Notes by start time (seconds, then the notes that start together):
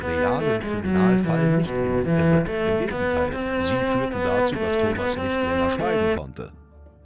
0.02 B3
0.39 A3
0.63 G#3
0.84 F#3
1.24 E3
1.65 B2
2.04 E3
2.46 A3
2.90 B3
3.32 C4
4.12 B3
4.54 A3
4.96 B3
5.16 C4
5.79 A3